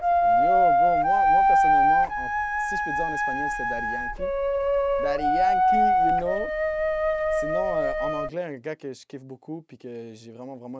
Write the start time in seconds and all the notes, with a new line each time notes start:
0.00 F5
1.03 G5
2.08 G#5
4.18 C#5
5.17 F#5
6.24 D#5